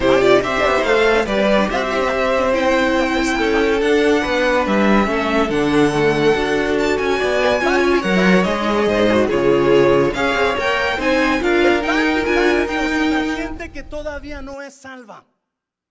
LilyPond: <<
  \new Staff \with { instrumentName = "violin" } { \time 4/4 \tempo 4 = 142 c''8 d''8 e''4 f''4 d''4 | e''2 g''2~ | g''4 fis''2 e''4~ | e''4 fis''2. |
a''8 gis''2~ gis''8 fis''4 | dis''2 cis''2 | f''4 g''4 gis''4 f''4 | g''4 gis''4 g''2 | }
  \new Staff \with { instrumentName = "violin" } { \time 4/4 g'4 c''2 b'4 | c''1 | a'2 b'2 | a'1~ |
a'4 d''4 cis''2~ | cis''4 c''4 gis'2 | cis''2 c''4 ais'4~ | ais'1 | }
  \new Staff \with { instrumentName = "viola" } { \time 4/4 e'8 f'8 g'4 a'4 g'4~ | g'2 e'2~ | e'4 d'2. | cis'4 d'4 a4 fis'4~ |
fis'2 f'4 ais'4 | gis'4. fis'8 f'2 | gis'4 ais'4 dis'4 f'4 | dis'4 f'4 dis'2 | }
  \new Staff \with { instrumentName = "cello" } { \time 4/4 c4 c'8 b8 a4 g4 | c'1 | cis'4 d'4 b4 g4 | a4 d2 d'4~ |
d'8 cis'8 b4 cis'4 fis4 | gis4 gis,4 cis2 | cis'8 c'8 ais4 c'4 d'4 | dis'4 d'4 dis'2 | }
>>